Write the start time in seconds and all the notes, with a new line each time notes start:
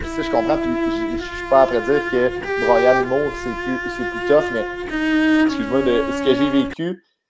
0.03 E4
1.19 F4
2.44 G4
3.04 F4
4.90 D#4
5.48 C#4